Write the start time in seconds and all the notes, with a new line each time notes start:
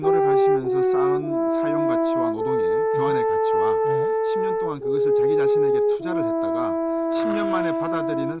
0.02 G4
0.63 F#4
1.22 E4
2.37 A4
4.80 G#4
5.99 E4